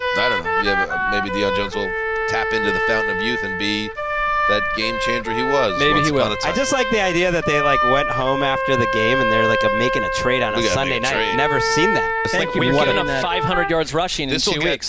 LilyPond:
\new Staff \with { instrumentName = "oboe" } { \time 4/4 \tempo 4 = 140 b'4 a'8 g'8 fis'4 b'4 | a'1~ | a'4~ a'16 d''2 c''8.~ | c''16 a'4 d''4 c''4.~ c''16~ |
c''4~ c''16 d''2 c''8.~ | c''1~ | c''2 a'2~ | a'4 b'2 a'8 g'8 | }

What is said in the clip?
I don't know. You have, uh, maybe Deion Jones will tap into the fountain of youth and be that game changer he was. Maybe once he upon will. a time. I just like the idea that they like went home after the game and they're like a, making a trade on a Sunday a night. trade. Never seen that. It's like we're given up 500 yards rushing in this two will get weeks.